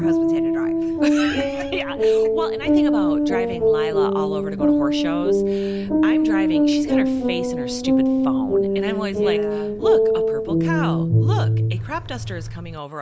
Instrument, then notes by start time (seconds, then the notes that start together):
tuba
0.00 E4
0.98 D4
1.34 C#4
1.97 A3
2.65 D4
3.29 A#3
3.59 A3
3.92 G3
4.59 D4
5.23 G3
5.90 D#4
6.52 D4
6.88 C4
7.20 B3
7.84 C4
8.48 G3
9.13 G#3
9.82 A3
10.47 E3
11.10 A2